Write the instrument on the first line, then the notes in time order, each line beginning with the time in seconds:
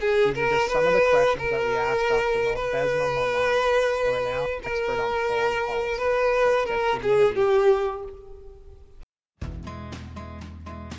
violin
0.00 G#4
0.35 A#4
0.68 B4
1.38 A#4
2.55 B4
4.62 A#4
5.98 B4
6.65 A#4
7.02 G#4
7.35 G4